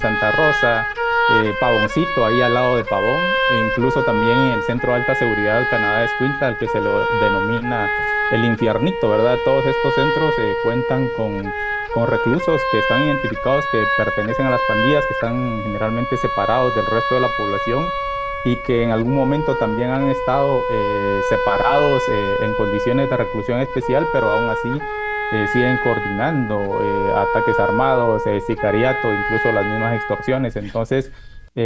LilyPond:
\new Staff \with { instrumentName = "oboe" } { \time 4/4 \tempo 4 = 63 gis'4 ais'8 c''8 cis''4 c''4 | ais'4 gis'2 ais'4 | gis'4 ais'2. | gis'8 ais'8 c''4 cis''4 c''4 |
cis''1 | ais'4 b'2.~ | b'4 ais'4 gis'2 | ais'2 gis'2 | }